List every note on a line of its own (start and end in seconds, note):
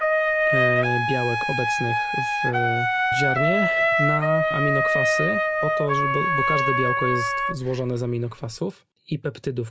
0.00 0.82 D#5
0.82 2.51 G#5
2.53 3.35 F#5
3.35 4.20 E5
4.21 5.88 D#5
5.88 7.57 C#5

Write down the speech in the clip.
e, białek obecnych w, w ziarnie na aminokwasy, po to, że, bo, bo każde białko jest złożone z aminokwasów i peptydów,